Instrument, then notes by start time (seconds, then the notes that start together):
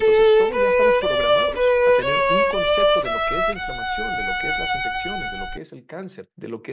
violin
0.00 A4
0.52 B4
1.01 D5
1.55 B4
2.02 C#5
2.52 D5
3.04 E5
3.55 F#5